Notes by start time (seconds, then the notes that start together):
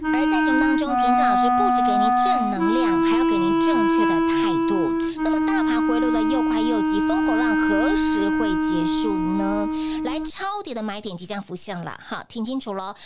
0.00 D#4
0.85 B3
2.56 E4
5.14 D#4